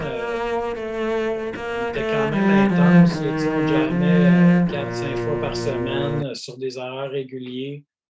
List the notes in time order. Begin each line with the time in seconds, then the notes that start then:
0.00 A#3
0.75 A3
1.55 A#3
1.96 A3
2.32 G3
2.70 F3
3.13 D#3
3.89 F3
4.69 A#2